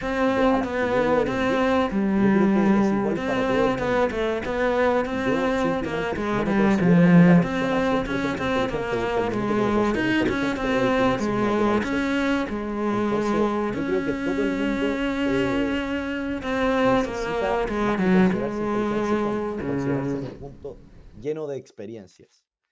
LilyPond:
\new Staff \with { instrumentName = "cello" } { \time 4/4 \tempo 4 = 95 c'4 b4 c'4 g4~ | g4 c'4 b8 a8 b4 | c'4~ c'16 ais8 gis8 g8 f4 c'16~ | c'8. cis'8 c'8 ais4 gis4 dis'16~ |
dis'16 cis'8 c'4 gis4 cis'4 gis16~ | gis4.~ gis16 cis'2~ cis'16~ | cis'2 c'4 ais4 | gis8 fis8 gis2 cis4 | }